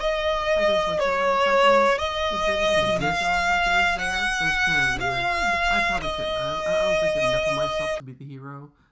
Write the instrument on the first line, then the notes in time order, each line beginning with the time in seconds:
violin
0.00 D#5
1.00 C#5
1.98 D#5
3.00 F5
3.98 F#5
5.00 F5
6.01 D#5